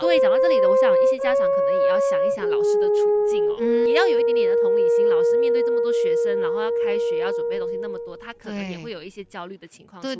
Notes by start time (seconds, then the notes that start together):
0.00 C5
1.18 C#5
2.38 G#4
3.57 A#4